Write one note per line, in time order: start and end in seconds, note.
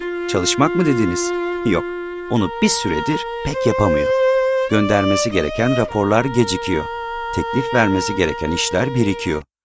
0.00 2.35 F4
2.36 3.52 A#4
3.52 4.70 C5
4.70 5.28 D5
5.32 5.88 D#5
5.88 9.41 A#4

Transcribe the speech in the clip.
Çalışmak mı dediniz? Yok. Onu bir süredir pek yapamıyor. Göndermesi gereken raporlar gecikiyor. Teklif vermesi gereken işler birikiyor.